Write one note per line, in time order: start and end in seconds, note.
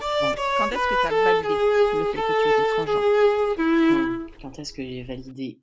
0.00 0.36 D5
0.36 0.72 C#5
0.74 1.09 B4
1.09 1.43 A4
1.43 2.14 G#4
2.15 2.85 A4
2.85 3.56 G#4
3.56 4.28 E4